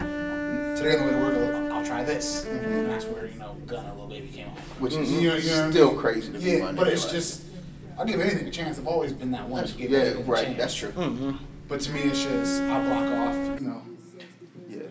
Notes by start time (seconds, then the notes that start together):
0.00 D4
2.44 A3
3.24 D3
11.94 C#4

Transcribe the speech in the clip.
Today on the way to work, I'll, I'll try this, and that's where you know Gunna, Lil Baby came off. Which is You know- you know what I still mean? crazy to me. Yeah, my but it's like- just I'll give anything a chance. I've always been that one to give yeah, anything a right. That's true. Mm-hmm. But to me, it's just I block off, you know, Yeah.